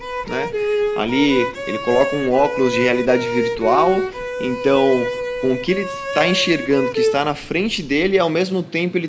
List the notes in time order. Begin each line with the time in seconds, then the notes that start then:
0.00 B4
0.26 A#4
0.52 G#4
1.07 A#4
1.28 B4
1.54 C#5
2.31 B4
3.06 A#4
3.60 F#4
4.12 B4
5.67 C#5
6.70 B4
6.94 A4